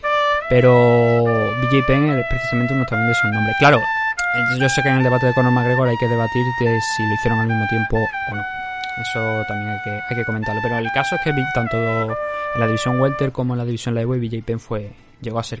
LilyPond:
\new Staff \with { instrumentName = "trumpet" } { \time 4/4 \tempo 4 = 144 d''4 e''2 d''4~ | d''4 e''2 f''4 | g''4 a''4 f''4 g''4 | a''2 ais''2 |
a''2 g''4 a''8 g''8 | fis''1~ | fis''4 a''4 g''4 fis''4 | e''4 d''2. | }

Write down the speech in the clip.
Pero BJ Penn es precisamente uno también de esos nombres. Claro, yo sé que en el debate de Conor McGregor hay que debatir de si lo hicieron al mismo tiempo o no. Eso también hay que, hay que comentarlo. Pero el caso es que tanto en la división Welter como en la división Lightweight BJ Penn fue, llegó a ser